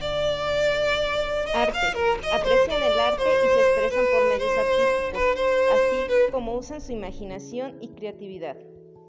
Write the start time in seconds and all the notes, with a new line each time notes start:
0.00 D5
1.46 D#5
1.74 F5
1.94 A#4
2.23 D#5
2.43 C5
2.70 D5
3.17 C5
3.90 B4
4.38 C5
5.14 B4
5.35 C5
6.08 B4